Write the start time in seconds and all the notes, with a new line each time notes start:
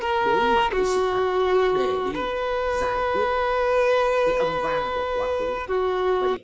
0.00 A#4
0.72 F#4
2.14 B4
5.67 F#4